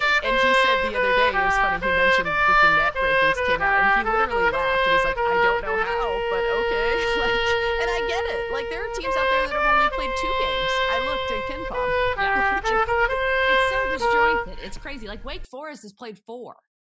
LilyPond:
\new Staff \with { instrumentName = "oboe" } { \time 4/4 \tempo 4 = 133 d''8 c''4. b'4 g'4 | c''4 d''4. c''4 b'8 | g'4 a'8 ais'8 c''4. ais'8~ | ais'8 a'8 ais'2.~ |
ais'1 | c''4 d''4 c''2~ | c''2 b'4 g'4 | a'8 ais'8 c''2 ais'4 | }